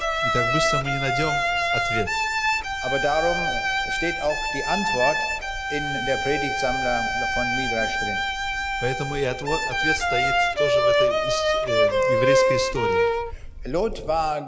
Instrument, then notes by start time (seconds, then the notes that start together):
violin
0.00 E5
0.84 F5
2.06 A5
2.63 G5
4.28 A5
5.41 G5
9.45 A5
9.71 G5
10.00 F5
10.56 D5
11.10 D#5
11.67 D5
11.90 C5
12.74 A#4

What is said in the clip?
И так быстро мы не найдем ответ. Aber darum steht auch die Antwort in der Predigtsammler von Midrash drin. Поэтому и отво- ответ стоит тоже в этой ис- э, еврейской истории. Lot war